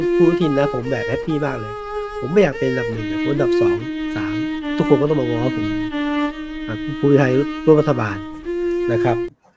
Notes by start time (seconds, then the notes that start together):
0.00 F4
0.40 G#4
0.84 A#4
1.28 G#4
2.53 A#4
2.96 D#4
3.36 F4
3.80 D#4
4.62 D4
5.08 D#4
5.91 D4
6.31 D#4
8.45 F4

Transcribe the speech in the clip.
คุณอนุทินนะ ผมแบบ happy มากเลย ผมไม่อยากเป็นอันดับหนึ่งอะผมอันดับสองสามทุกคนก็ต้องมาง้อผมอะภูมิใจไทยร่วมรัฐบาลนะครับ